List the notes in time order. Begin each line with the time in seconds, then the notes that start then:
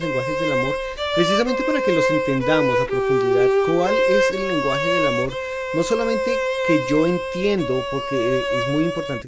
0.00 C5
0.96 D5
1.45 C5
2.40 B4
2.88 G4
3.84 C5
4.31 C#5
5.29 C5
7.58 C#5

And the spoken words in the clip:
lenguajes del amor, precisamente para que los entendamos a profundidad. ¿Cuál es el lenguaje del amor? No solamente que yo entiendo, porque eh, es muy importante